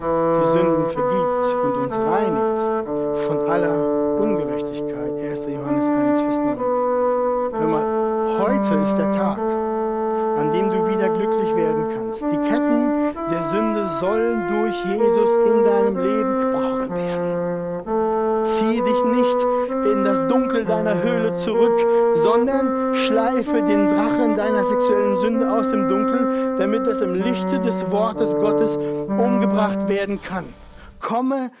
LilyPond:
\new Staff \with { instrumentName = "bassoon" } { \time 4/4 \tempo 4 = 64 e4 b4 a4 d4~ | d2 d'4 b4 | a4 g4 a2~ | a4 d'4 e'4 f'4 |
ais4 c'4 f4 a4 | b4 c'4 f4 ais4 | c'4 d'4 b4 c'4~ | c'4 fis4 d4 g4 | }